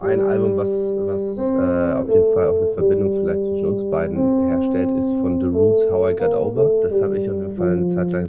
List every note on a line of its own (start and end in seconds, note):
0.01 1.36 G3
1.36 2.05 C4
2.07 2.76 A3
2.78 4.14 G3
4.14 5.52 C4
5.52 6.19 A3
6.19 6.53 A#3
6.55 6.90 A3
6.90 7.57 G3
7.57 8.26 F3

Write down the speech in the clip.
ein Album, was, was äh, auf jeden Fall auch eine Verbindung vielleicht zwischen uns beiden herstellt, ist von The Roots How I Got Over. Das habe ich auf jeden Fall eine Zeit lang